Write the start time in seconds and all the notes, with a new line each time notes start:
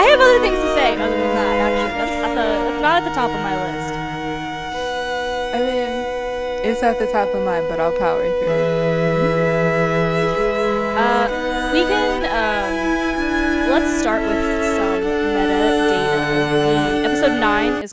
0.00 B3 D#4 F#4 D#5
0.49 A#3
0.96 G#3 B4 F5
1.90 A#3 D4 A#4
2.38 F#5
2.84 D#3 D#4
4.71 B3 B4
8.46 E3 G#4 E5
10.37 G#3
11.27 B3 D#4 F#5
12.20 E4 G#5
13.16 D4
14.08 C#4 A4 E5
15.01 D4 F#5
15.96 D3
16.90 D4
17.36 G#4